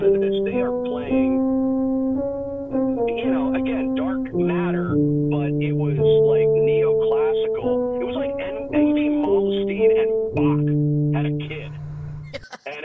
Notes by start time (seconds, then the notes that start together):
0.00 G3
0.52 B3
1.09 C4
2.15 C#4
2.72 C4
2.96 A#3
3.23 C4
4.33 F3
4.88 D3
5.97 A3
7.62 B3
8.15 C#4
8.72 D4
9.25 G3
9.77 A3
10.34 D3